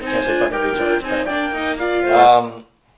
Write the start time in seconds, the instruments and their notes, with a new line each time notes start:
0.00 cello C4, viola D#4, clarinet C5, trumpet G#5
0.26 cello D4, viola F4
0.50 cello D#4, viola G4, clarinet A#4, trumpet G5
0.77 cello D4, viola F4
1.00 cello C4, viola D#4, clarinet C5, trumpet G#5
1.25 cello A#3, viola D4, clarinet D5, trumpet G5
1.52 viola D#4, clarinet D#5
1.78 viola F4, clarinet D5, trumpet F5
2.03 cello A3, clarinet C5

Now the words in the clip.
You can't say fucking retards, apparently. Um,